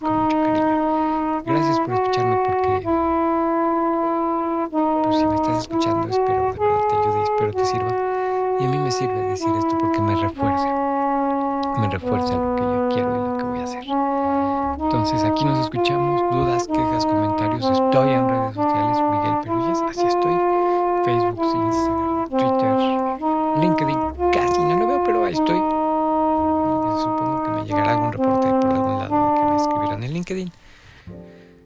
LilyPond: \new Staff \with { instrumentName = "saxophone" } { \time 4/4 \tempo 4 = 64 dis'4. e'8 fis'4 e'4~ | e'4 dis'4 e'8 fis'8 gis'4 | fis'2 e'4 cis'4~ | cis'8. b2 cis'4 dis'16~ |
dis'8. f'4 dis'4 c'4 d'16~ | d'8. e'8 f'4. e'4 c'16~ | c'8. dis'4 f'4~ f'16 dis'4~ | dis'4. d'8 c'4 d'4 | }